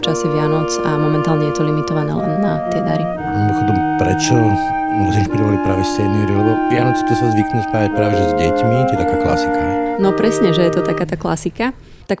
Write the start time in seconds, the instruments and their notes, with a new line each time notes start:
0.00 tuba A#3, clarinet F4, horn A#4, flute D5
2.12 tuba F#3, clarinet A#3, flute D#5
2.64 tuba F3
3.14 tuba D#3, clarinet D#4, flute F#5
4.21 tuba D#4, flute G5
5.27 tuba D4, clarinet F4, flute G#5
6.31 tuba D#4, flute G5
7.36 clarinet D#4
7.90 tuba G#3, horn C5, flute F5
8.41 clarinet D4
8.70 clarinet C4
8.93 tuba A#3, clarinet D4, horn A#4
9.99 tuba D#3, clarinet G4, flute D#5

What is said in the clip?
čase Vianoc a momentálne je to limitované len na tie dary. Mimochodom, prečo vás inšpirovali práve seniory? Lebo Vianoci to sa zvykne spájať práve že s deťmi, to je taká klasika. Hej? No presne, že je to taká tá klasika. Tak